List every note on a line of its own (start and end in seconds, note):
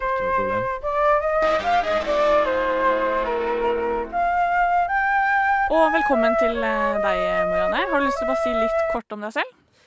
0.00 0.81 C5
0.82 1.20 D5
1.20 1.61 D#5
1.63 1.83 F5
1.83 2.03 D#5
2.05 2.45 D5
2.45 3.24 C5
3.24 4.06 A#4
4.11 4.88 F5
4.88 5.69 G5
5.72 6.12 G#5
6.12 6.53 E5
6.54 6.93 C#5
6.93 7.74 D#5
7.75 8.15 C#5
8.16 8.97 E5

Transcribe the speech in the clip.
Ikke noe problem. Og velkommen til deg, Marianne. Har du lyst til å bare si litt kort om deg selv?